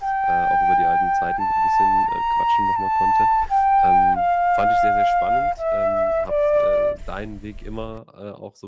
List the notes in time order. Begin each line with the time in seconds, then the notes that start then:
0.00 G5
1.38 A5
2.07 A#5
2.76 A5
3.49 G5
4.15 F5
5.57 E5
6.28 D5